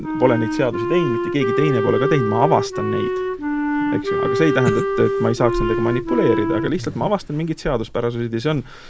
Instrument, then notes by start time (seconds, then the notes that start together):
clarinet
0.00 D#4
0.70 F4
1.37 G4
2.69 F#4
3.38 D4
4.03 G4
5.36 F4
6.03 E4